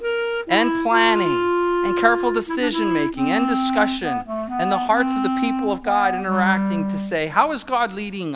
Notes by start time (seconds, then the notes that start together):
0.00 A#4
0.47 E4
0.89 F4
2.46 E4
2.59 D4
2.71 E4
3.13 C4
4.00 B3
4.25 A3
4.47 B3
4.90 C4
5.82 B3
6.25 G3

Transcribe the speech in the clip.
and planning and careful decision making and discussion and the hearts of the people of God interacting to say, How is God leading